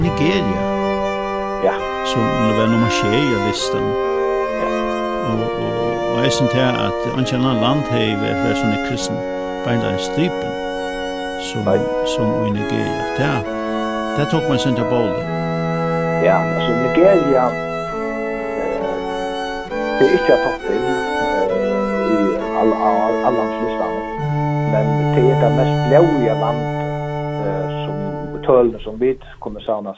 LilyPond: <<
  \new Staff \with { instrumentName = "violin" } { \time 4/4 \tempo 4 = 67 d''2 dis''4 f''4 | dis''2 d''2 | dis''4 f''4 fis''2~ | fis''2 gis''4 fis''4~ |
fis''8 e''2.~ e''8~ | e''4 fis''4 g''4 fis''4 | e''4 cis''2 fis''4~ | fis''1 | }
  \new Staff \with { instrumentName = "flute" } { \time 4/4 b'2 c''4. b'8 | c''2 ais'2 | gis'2 ais'2~ | ais'4 b'4 gis'4 cis''4 |
b'4 gis'2. | a'2 b'4 a'4 | b'4 a'2.~ | a'1 | }
  \new Staff \with { instrumentName = "horn" } { \time 4/4 g'2. f'4 | g'4 f'2. | dis'4 cis'2.~ | cis'4 dis'4 e'2 |
dis'4 b2. | cis'2 d'8 e'8 fis'8 d'8 | b8 e'2~ e'8 d'4~ | d'1 | }
  \new Staff \with { instrumentName = "double bass" } { \time 4/4 g2 c'4 d'4 | c'8 ais8 a4 ais2 | c'4 cis'4 fis2~ | fis4 b4 cis'8 b8 a4 |
b4 e2. | a8 gis8 fis4 a8 b8 c'4 | g4 a2 d4~ | d1 | }
>>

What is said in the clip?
Nigeria. Ja. Som var nummer tje i listan. Ja. Og, og, og jeg synes til at ankerna land har vært, vært sånne kristen beinleis stripen som, Nei. som i Nigeria. Det, det tok man sin til bolde. Ja, altså Nigeria, eh, Det er ikke topp 5 uh, i all, all, all, men det er det mest blåige landet uh, som tølene som vi kommer savna